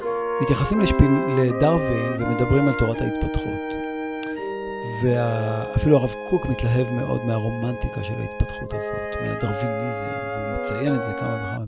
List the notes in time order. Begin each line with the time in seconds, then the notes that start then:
0.00 A#3 F4 A#4 C#5
0.56 G#4
0.71 C4 E4 G4 C5
1.46 G4 C5 D#5
2.18 D4 F4 A#4 F5
2.91 D#4 G5
4.36 G3 A#5
5.05 G#3 C5 G#5
8.70 G#4 D#5
9.39 C#4 C#5 F5
10.50 B3
10.82 A#3 C#4 F#5